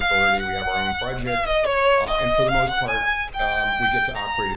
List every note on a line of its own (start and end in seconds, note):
0.00 0.39 F5
0.39 1.21 F#5
1.26 1.45 F5
1.45 1.65 D#5
1.65 2.06 C#5
2.07 2.48 D#5
2.48 2.67 F5
2.67 2.87 F#5
2.87 3.28 G#5
3.33 4.14 G5
4.14 4.55 A#5